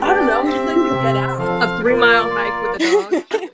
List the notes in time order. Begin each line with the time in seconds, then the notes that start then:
0.00 B3 D4 G4 D5
0.45 C4 E5
0.91 C3
1.36 F3 A4 F5
1.84 A#3 F4 D5
2.30 F4 A#4